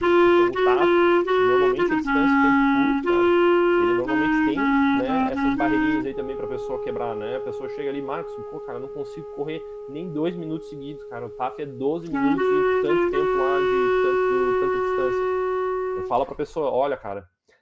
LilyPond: \new Staff \with { instrumentName = "clarinet" } { \time 4/4 \tempo 4 = 119 f'4 fis'8 f'4 fis'4 f'16 dis'16 | cis'2 f'2 | dis'4 cis'4 c'8 cis'8 dis'4 | gis'1~ |
gis'1~ | gis'1 | cis'8 fis'4 f'8 fis'2~ | fis'1 | }